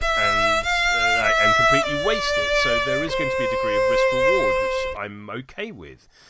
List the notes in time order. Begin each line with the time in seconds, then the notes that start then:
0.01 E5
0.63 F5
1.23 E5
1.82 D5
3.09 C5